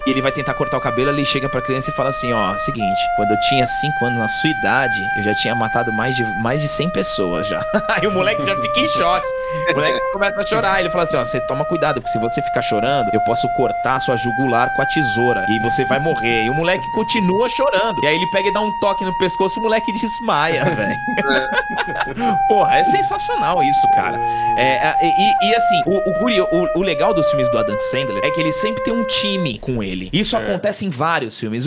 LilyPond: \new Staff \with { instrumentName = "flute" } { \time 4/4 \tempo 4 = 65 d''2 dis''4 f''4 | g''2. dis''4~ | dis''4 d''4 c''4 dis''4~ | dis''4 f''2 g''4~ |
g''2 ais''2~ | ais''2 gis''2 | g''4 gis''8 g''8 gis''4 g''8 f''8 | dis''4 d''4 c''2 | }